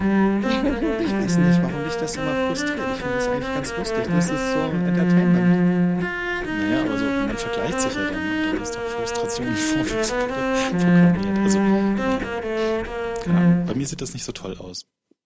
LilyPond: \new Staff \with { instrumentName = "cello" } { \time 4/4 \tempo 4 = 140 g4 c'8 ais8 a8 g8 f4 | ais4 c'4 d'8 c'8 b4 | c'8 ais8 a8 f8 c'4 f4~ | f2 f'4 dis'4 |
cis'4 ais4 c'8 d'8 dis'4 | ais2 dis'4 a8 b8 | c'4 f4 g2 | c'8 ais8 a4 ais4 f4 | }